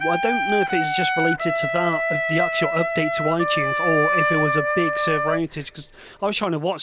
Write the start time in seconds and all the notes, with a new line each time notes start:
0.00 G5
0.68 F#5
1.39 E5
3.38 D5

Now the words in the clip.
Well, I don't know if it's just related to that, of the actual update to iTunes, or if it was a big server outage because I was trying to watch